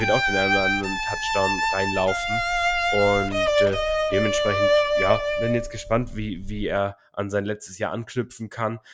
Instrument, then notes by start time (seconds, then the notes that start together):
violin
0.00 G5
0.83 A5
2.07 F5
3.31 D#5
3.47 D5
3.72 D#5
4.12 D5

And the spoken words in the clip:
wird auch den anderen Touchdown reinlaufen. Und äh, dementsprechend, ja, bin jetzt gespannt, wie, wie er an sein letztes Jahr anknüpfen kann.